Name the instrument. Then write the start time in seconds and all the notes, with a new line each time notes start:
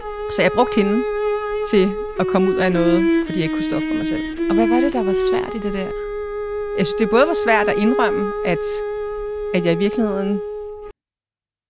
viola
0.00 G#4
2.16 F#4
2.73 E4
3.25 D#4
4.37 E4
4.93 F#4
5.44 G#4